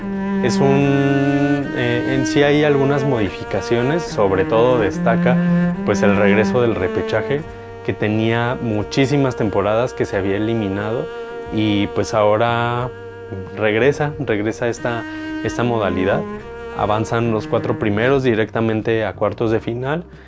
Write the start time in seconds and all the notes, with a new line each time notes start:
0.00 G3
0.81 D4
1.63 D#4
2.42 A3
3.27 A#3
4.10 D#3
4.93 F3
5.74 G3
6.56 A3
7.39 A#3
14.77 D#4
15.62 G#3
16.40 A#3
17.25 D#3